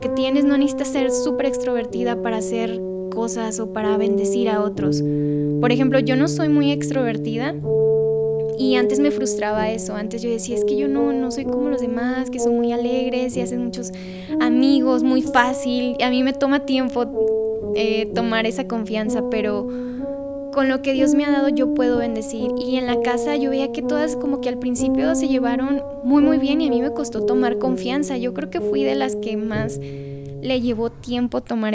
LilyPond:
\new Staff \with { instrumentName = "tuba" } { \time 4/4 \tempo 4 = 63 c'4 b4 fis2 | g4 d2. | a4 gis4 fis4 gis8 ais8 | b4 ais4 fis4 dis'4 |
cis'2 a8 gis8 fis4 | b4 cis'4 d'4 cis'8 b8 | ais4 b4 c'4 cis'8 c'8 | ais8 gis8 fis4 gis4 cis4 | }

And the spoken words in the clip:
que tienes no necesitas ser súper extrovertida para hacer cosas o para bendecir a otros. Por ejemplo, yo no soy muy extrovertida y antes me frustraba eso. Antes yo decía, es que yo no, no soy como los demás, que son muy alegres y hacen muchos amigos muy fácil. A mí me toma tiempo eh, tomar esa confianza, pero con lo que Dios me ha dado yo puedo bendecir. Y en la casa yo veía que todas como que al principio se llevaron muy muy bien y a mí me costó tomar confianza. Yo creo que fui de las que más le llevó tiempo tomar